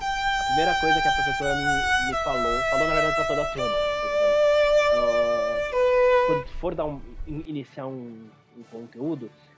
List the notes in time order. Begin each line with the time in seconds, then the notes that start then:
0.00 G5
1.42 F#5
2.12 E5
3.57 D5
5.71 B4